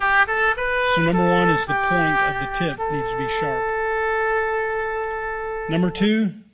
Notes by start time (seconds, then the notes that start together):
0.00 G4
0.27 A4
0.57 B4
1.12 A4
1.67 G4
2.78 A4